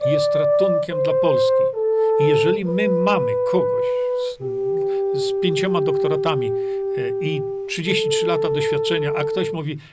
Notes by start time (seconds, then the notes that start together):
0.00 D5
0.89 C5
1.73 A4
2.64 B4
4.40 G4
7.84 A4